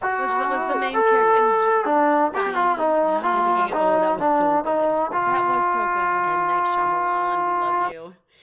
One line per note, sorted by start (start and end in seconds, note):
0.02 0.93 F#4
0.93 1.85 A4
1.85 2.31 D4
2.34 2.55 G4
2.55 2.78 F4
2.78 3.23 D#4
3.23 3.69 F4
3.73 4.19 D#4
4.19 4.64 D4
4.64 5.11 D#4
5.12 7.91 F4